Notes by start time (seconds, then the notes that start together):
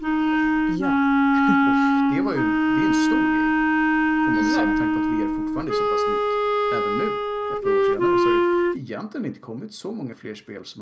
0.00 D#4
0.78 C#4
2.33 D#4
5.67 G#4
7.62 G4
7.97 F4